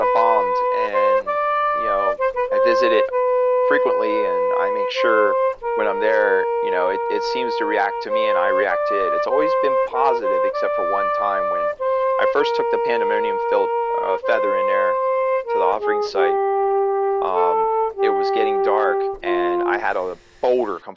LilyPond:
\new Staff \with { instrumentName = "saxophone" } { \time 4/4 \tempo 4 = 97 b'4. c''8 d''4. c''16 b'16 | c''4 b'2. | c''4 ais'2.~ | ais'4 c''4 d''4 c''4 |
ais'8 c''8 d''2 c''4 | ais'2. c''4~ | c''4 ais'8 gis'8 g'2 | a'4 g'2 f'4 | }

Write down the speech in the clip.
a bond, and you know, I visit it frequently, and I make sure when I'm there, you know, it, it seems to react to me, and I react to it. It's always been positive, except for one time when I first took the pandemonium fil- uh, feather in there to the offering site. Um, it was getting dark, and I had a boulder come